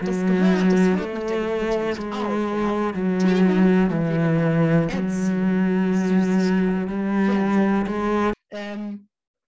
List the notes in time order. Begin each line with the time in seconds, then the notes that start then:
0.00 F#3
0.98 A3
1.97 G#3
2.94 F#3
3.90 E3
4.92 F#3
6.87 G3
7.86 G#3